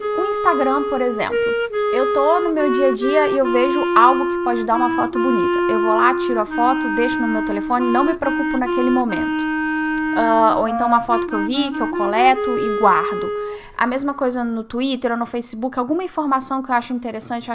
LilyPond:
\new Staff \with { instrumentName = "clarinet" } { \time 4/4 \tempo 4 = 141 gis'2. ais'4 | gis'2 fis'4 g'4 | f'2. e'4 | f'2.~ f'16 dis'8.~ |
dis'2~ dis'16 f'4 dis'8.~ | dis'16 f'4 dis'2~ dis'8.~ | dis'4 ais4 f'8 dis'8 cis'8 dis'8 | f'8 fis'8 gis'2. | }